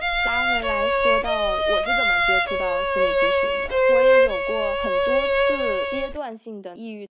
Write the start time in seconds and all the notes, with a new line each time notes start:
0.00 F5
0.62 C#5
1.24 D#5
1.85 F5
2.46 C#5
3.70 C5
4.28 C#5